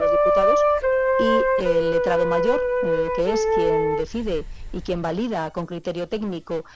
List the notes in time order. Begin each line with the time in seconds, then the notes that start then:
0.00 D5
0.82 C5
1.63 B4
3.25 A4